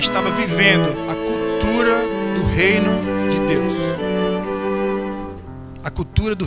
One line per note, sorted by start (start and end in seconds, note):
0.00 0.48 G#3
0.00 0.47 B3
0.00 0.49 B4
0.00 0.47 E5
0.48 0.92 E3
0.48 2.59 E4
0.48 0.93 G#4
0.48 0.95 D5
0.92 2.09 A3
0.92 3.02 A4
0.92 2.58 C#5
2.09 2.56 G3
2.59 3.03 F#3
2.59 3.51 D4
2.59 3.03 D5
3.03 3.50 G3
3.03 3.96 G4
3.03 3.73 B4
3.51 3.75 F#3
3.51 3.97 E4
3.75 3.99 E3
3.75 3.98 C5
3.96 4.44 F#3
3.96 5.36 D4
3.96 4.42 A4
3.96 4.44 D5
4.44 5.37 G3
4.44 5.37 G4
4.44 5.37 B4